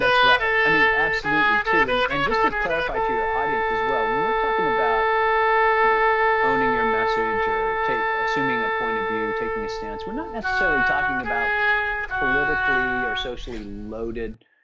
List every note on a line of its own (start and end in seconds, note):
0.00 0.39 B4
0.39 1.22 A4
1.23 1.65 G#4
1.65 1.86 A4
1.87 2.08 B4
2.09 2.29 C#5
2.29 2.50 A4
2.50 2.69 G#4
2.69 2.89 B4
2.93 10.41 A4
10.41 11.24 F#4
11.24 12.07 G#4
12.09 13.34 F#4